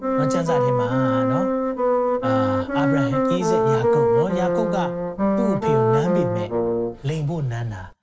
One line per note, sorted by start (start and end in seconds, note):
0.00 0.44 C4
0.44 0.88 B3
0.88 1.75 C4
1.75 2.19 B3
2.20 2.64 C4
2.68 3.10 C#4
3.10 3.39 C4
3.39 3.81 A3
3.81 4.24 A#3
4.28 5.15 F3
5.17 5.60 G3
5.60 6.03 A3
6.03 6.46 F3
6.49 6.93 A#2